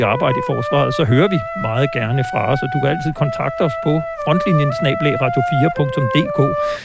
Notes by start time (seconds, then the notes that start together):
0.00 B4
0.50 D5
1.07 E5
2.08 F#5
3.15 E5
4.17 D5
4.69 E5
5.21 F5
5.74 C5
6.25 D5